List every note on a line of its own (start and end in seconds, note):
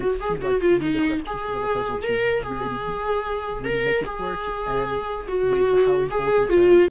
0.00 0.19 F#4
0.20 0.40 G#4
0.41 0.60 F#4
0.60 0.80 F4
0.80 1.21 D#4
1.26 2.03 G#4
2.03 2.43 A#4
2.43 3.64 G#4
3.64 4.04 A#4
4.05 5.26 G#4
5.28 6.09 F#4
6.10 6.49 G#4
6.49 6.88 F4